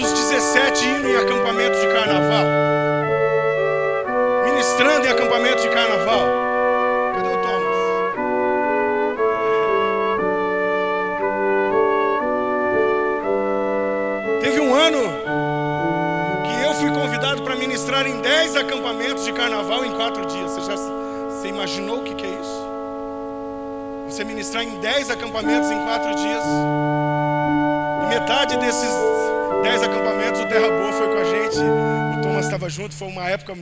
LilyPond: <<
  \new Staff \with { instrumentName = "trumpet" } { \time 4/4 \tempo 4 = 59 d''4. e''8 fis''4 e''4 | d''4 e''4 d''4 cis''4 | b'4 cis''4 d''4 b'8 cis''8 | d''4 e''2 fis''4~ |
fis''4 e''2.~ | e''1~ | e''4 fis''2.~ | fis''4 e''2 fis''4 | }
  \new Staff \with { instrumentName = "horn" } { \time 4/4 a'4 b'8 cis''8 d''4 cis''4 | b'4 cis''4 b'4 ais'4 | fis'8 gis'8 a'2 g'4 | fis'4 b'4 a'2~ |
a'1~ | a'1~ | a'1 | b'2 a'2 | }
  \new Staff \with { instrumentName = "trombone" } { \time 4/4 fis'4 g'4 a'4. g'8 | fis'4 g'4 fis'4. e'8 | d'4 e'4 d'2~ | d'2 cis'4 d'4~ |
d'4 cis'2.~ | cis'1~ | cis'4 d'2.~ | d'2 cis'4 a4 | }
  \new Staff \with { instrumentName = "tuba" } { \time 4/4 d'4 g4 d4 a4 | b4 ais4 b4 fis4 | b4 a8 g8 fis4 g8 a8 | b8 a8 g4 a4 d8 e8 |
fis8 d8 a2.~ | a1~ | a4 d'4 d4 d'8 cis'8 | b8 a8 g4 a4 d4 | }
>>